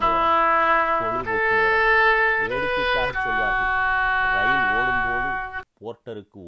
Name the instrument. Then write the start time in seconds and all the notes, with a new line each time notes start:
oboe
0.00 E4
1.25 A4
2.50 B4
3.13 F#4